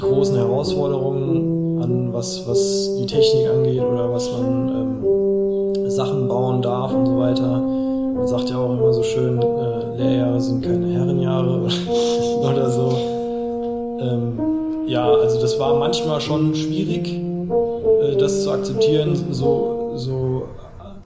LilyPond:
\new Staff \with { instrumentName = "tuba" } { \time 4/4 \tempo 4 = 96 g4 fis4 e4 fis4 | g4 a4 b4 c'4 | g2. c'4~ | c'4 b4 a4 ais4 |
c'4 f2 ais4~ | ais2. dis'4 | a4 ais4 dis4 f4 | ais8 a8 g4 a8 f8 ais4 | }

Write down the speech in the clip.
großen Herausforderungen an was, was die Technik angeht oder was man ähm, Sachen bauen darf und so weiter. Man sagt ja auch immer so schön, äh, Lehrjahre sind keine Herrenjahre oder so. Ähm, ja, also das war manchmal schon schwierig, äh, das zu akzeptieren, so, so